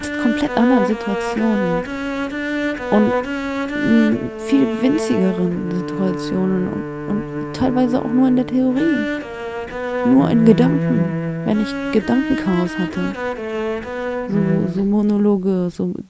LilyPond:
\new Staff \with { instrumentName = "cello" } { \time 4/4 \tempo 4 = 130 d'4 b4 ais4 b4 | cis'4 d'4 b4 cis'4 | d'4 a2. | d1~ |
d2. d'4 | ais4 b4 e2~ | e4 cis'4 dis'4 e'8 dis'8 | cis'8 b8 a4 b4 e4 | }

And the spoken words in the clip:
komplett anderen Situationen und viel winzigeren Situationen und, und teilweise auch nur in der Theorie, nur in Gedanken, wenn ich Gedankenchaos hatte, so so Monologe, so